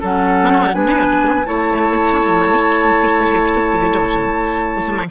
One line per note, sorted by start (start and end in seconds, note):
0.00 0.73 F#3
0.00 0.72 C#4
0.00 0.72 A4
0.00 0.73 F#5
0.72 1.45 B3
0.72 1.44 D4
0.72 1.46 B4
0.72 1.45 G#5
1.45 5.04 A3
1.45 5.04 E4
1.45 5.04 C#5
1.45 5.04 A5